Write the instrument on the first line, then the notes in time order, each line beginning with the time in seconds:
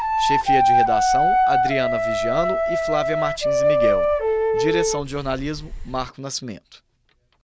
flute
0.00 A5
0.45 G5
0.86 F#5
1.68 E5
3.41 D5
4.19 A4